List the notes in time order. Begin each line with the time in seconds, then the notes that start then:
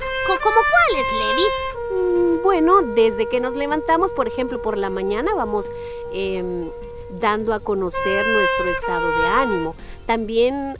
0.00 C5
0.39 D5
0.88 C5
1.74 A#4
7.93 C5
8.82 A#4